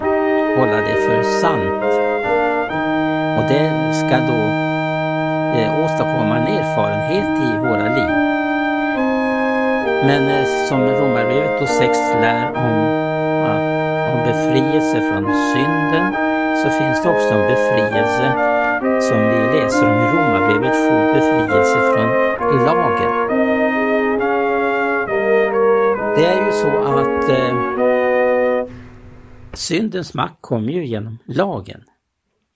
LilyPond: <<
  \new Staff \with { instrumentName = "trumpet" } { \time 4/4 \tempo 4 = 67 dis''2 f''4 g''4~ | g''1~ | g''8 f''8 g''4 gis''4 g''4 | f''2 g''2~ |
g''4 gis''4 g''4 gis''4 | g''8 f''8 dis''4 f''4 g''4 | f''8 dis''8 cis''4 dis''4 f''4 | dis''8 cis''8 b'4 cis''4 dis''4 | }
  \new Staff \with { instrumentName = "horn" } { \time 4/4 g'8 gis'8 ais'4 c''8 ais'4.~ | ais'1~ | ais'2 c''4 g'4 | c''4 ais'2.~ |
ais'2. c''4 | d''4 c''4. ais'4. | c''4 ais'4. gis'4. | ais'4 gis'4. fis'4. | }
  \new Staff \with { instrumentName = "trombone" } { \time 4/4 dis'2~ dis'8 d'8 dis'4~ | dis'1~ | dis'1~ | dis'4 d'4 dis'2~ |
dis'4 f'4 dis'2 | d'4 g'4 f'4 dis'4 | c'4 f'4 dis'4 cis'4 | ais4 dis'4 cis'4 b4 | }
  \new Staff \with { instrumentName = "tuba" } { \time 4/4 dis'4 g4 gis8 ais8 dis4~ | dis1 | dis'4 d'4 c'4 ais4 | gis4 ais4 dis2 |
dis'4 d'4 dis'4 gis4 | ais4 c'4 d'4 dis'4 | a4 ais4 c'4 cis'4 | g4 gis4 ais4 b4 | }
>>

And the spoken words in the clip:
Hålla det för sant. Och det ska då eh, åstadkomma en erfarenhet i våra liv. Men eh, som Romarbrevet 6 lär om, att, om befrielse från synden så finns det också en befrielse som vi läser om i Romarbrevet 7, befrielse från lagen. Det är ju så att eh, syndens makt kommer ju genom lagen.